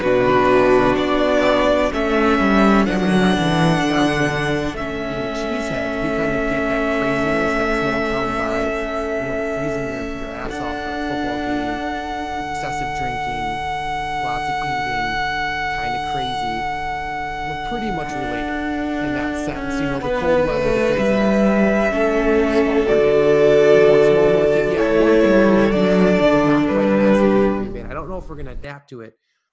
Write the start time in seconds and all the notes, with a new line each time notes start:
0.00 B2 D4 F#4 B4
0.95 B3 D5
1.90 A3 C#4 A4 E5
2.39 G3
2.85 F#3 D4 F#5
3.36 E3
3.82 D3
4.73 A3 C#4 E5
10.48 D4 F#5
12.40 D3
18.09 D4
19.54 C#4
20.01 B3 B4
20.47 A3
20.97 G3 E5
21.91 A3 C#4 A4
22.86 D3 F#4 D5
24.76 A3 E4 C#5
25.23 G3
25.70 F#3 D4 D5
26.19 D3
26.67 G3 B4
27.15 G4